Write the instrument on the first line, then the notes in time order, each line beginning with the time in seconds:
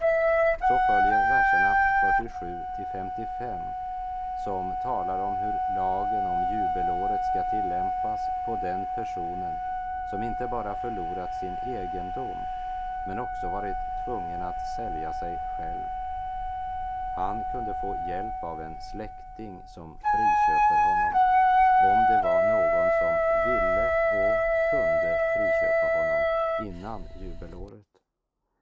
flute
0.00 E5
0.60 F#5
1.10 G5
2.24 F#5
20.03 G#5
21.12 F#5
22.22 E5